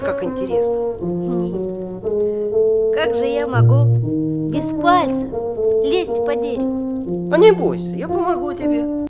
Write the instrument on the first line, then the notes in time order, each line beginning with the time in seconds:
tuba
0.00 C#4
0.25 C4
0.49 A#3
1.01 F3
1.51 F#3
2.03 G#3
2.51 A3
3.02 A#3
3.53 A#2
4.02 D#3
4.54 D#4
4.77 D4
5.00 C4
5.31 A#3
5.55 A3
6.07 A#3
6.55 C4
7.05 F3
8.09 F4
8.61 D4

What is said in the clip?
как интересно? Нет. Как же я могу без пальцев лезть по дереву? А не бойся, я помогу тебе.